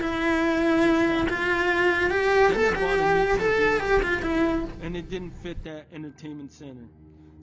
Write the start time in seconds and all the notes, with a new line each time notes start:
0.00 E4
1.28 F4
2.10 G4
2.52 A4
2.75 G4
3.38 A4
3.80 G4
4.02 F4
4.22 E4